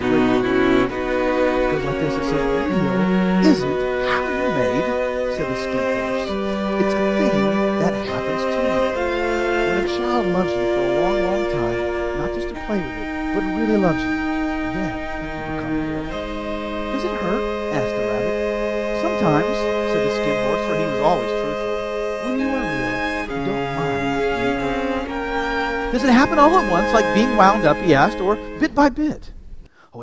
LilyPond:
<<
  \new Staff \with { instrumentName = "violin" } { \time 4/4 \tempo 4 = 67 fis'4 b'4 cis''2 | dis''2. d''4~ | d''4 dis''4 f''4 d''4~ | d''2 g''2~ |
g''2 dis''2~ | dis''1~ | dis''4 gis''4 f''2 | g''4 gis''2. | }
  \new Staff \with { instrumentName = "violin" } { \time 4/4 dis'8 e'8 fis'4. gis'8 ais'4 | b'2 c''4 b'4~ | b'4 c''2 ais'4~ | ais'1~ |
ais'2 c''2~ | c''1~ | c''2 gis'2 | ais'4 c''2. | }
  \new Staff \with { instrumentName = "viola" } { \time 4/4 b8 cis'8 dis'4 cis'4 fis'4~ | fis'2 g'2~ | g'2 f'2~ | f'2 dis'2~ |
dis'2. gis'4~ | gis'1~ | gis'4 dis'4 cis'2~ | cis'4 dis'2. | }
  \new Staff \with { instrumentName = "cello" } { \time 4/4 b,4 b4 ais4 fis4 | b2 c'4 g4~ | g4 c'4 a4 ais4~ | ais2 dis'2~ |
dis'4 dis4 gis2~ | gis1~ | gis2 cis4 cis'8 c'8 | ais4 gis2. | }
>>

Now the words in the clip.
a great quote. It goes like this It says, Real isn't how you're made, said the skin horse. It's a thing that happens to you. When a child loves you for a long, long time, not just to play with it, but really loves you, then you become real. Does it hurt? asked the rabbit. Sometimes, said the skin horse, for he was always truthful, when you are real, you don't mind being hurt. Does it happen all at once, like being wound up, he asked, or bit by bit? Oh,